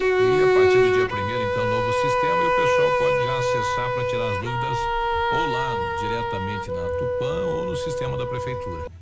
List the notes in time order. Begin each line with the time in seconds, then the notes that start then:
0.00 F#4
1.09 B4
4.44 A#4
6.67 B4